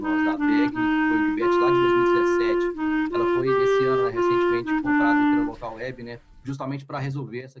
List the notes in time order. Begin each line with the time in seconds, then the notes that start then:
0.00 D#4
0.36 D4
0.72 D#4
1.38 F4
2.74 D#4
3.10 F4
3.43 G4
4.12 F4
4.63 D#4
4.82 D4